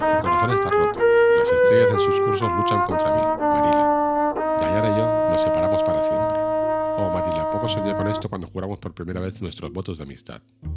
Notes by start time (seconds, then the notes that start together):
0.00 D#4
0.25 F4
0.49 G4
0.70 G#4
0.99 A#4
1.46 B4
1.93 G4
2.41 F4
2.91 D#4
3.38 D4
4.36 D#4